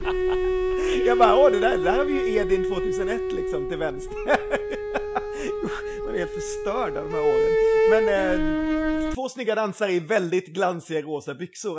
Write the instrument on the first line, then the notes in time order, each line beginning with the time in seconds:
viola
0.01 F#4
4.07 G#4
7.11 A4
8.16 D#4